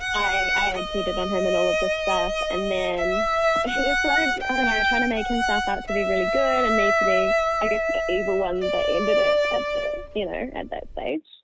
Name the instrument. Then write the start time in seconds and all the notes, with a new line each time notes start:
violin
0.00 F#5
0.75 D#5
2.98 E5
3.66 F#5
4.40 G5
5.16 F#5
5.87 E5
8.60 D5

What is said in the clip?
I I had cheated on him and all of this stuff. And then he just started, I don't know, trying to make himself out to be really good and me to be, I guess, the evil one that ended it at the, you know, at that stage.